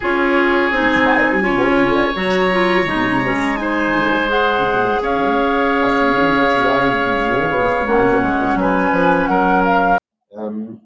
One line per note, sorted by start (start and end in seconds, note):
0.00 0.70 C#4
0.00 0.72 F4
0.00 1.42 G#4
0.00 0.73 C#5
0.70 1.41 C4
0.70 1.41 D#4
0.70 2.16 G#5
1.41 2.12 C#4
1.41 2.12 F4
1.41 3.59 C#5
2.15 2.86 F#3
2.15 2.51 F#4
2.15 3.56 A#5
2.51 2.86 F4
2.86 5.00 G#3
2.86 3.22 D#4
3.23 3.56 C#4
3.56 4.27 D#4
3.56 5.02 C5
3.56 4.28 G#5
4.27 7.85 G#4
4.27 5.01 F#5
5.01 7.50 C#4
5.01 8.59 C#5
5.01 7.87 F5
7.50 7.86 B3
7.86 8.22 A#3
7.86 9.98 C#4
7.86 8.58 F#5
8.22 8.55 G#3
8.55 8.90 F#3
8.55 9.29 B4
8.61 9.26 G#5
8.91 9.27 F3
9.26 9.98 F#3
9.26 9.98 A#4
9.26 9.62 F#5
9.64 9.98 F5